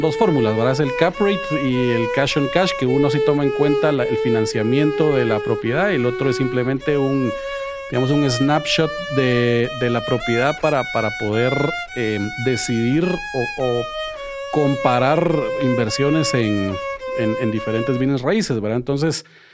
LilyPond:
\new Staff \with { instrumentName = "violin" } { \time 4/4 \tempo 4 = 106 a'4. b'8 cis''4 b'4 | cis''4 a'4 gis'4 a'4 | gis'2 fis'2 | cis''2 dis''4 d''4~ |
d''4 dis''4 f''8 fis''16 gis''16 fis''4 | f''4 fis''2 gis''4 | dis''4 cis''2 c''4 | cis''4 dis''8 cis''8 c''4 cis''4 | }